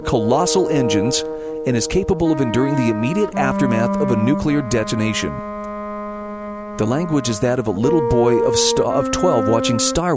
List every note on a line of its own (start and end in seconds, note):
0.00 2.22 D#3
2.22 3.32 D#4
3.32 4.43 G3
4.46 7.80 G#3
7.80 8.86 A#3
8.86 9.97 C4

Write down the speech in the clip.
colossal engines, and is capable of enduring the immediate aftermath of a nuclear detonation. The language is that of a little boy of, st- of 12 watching Star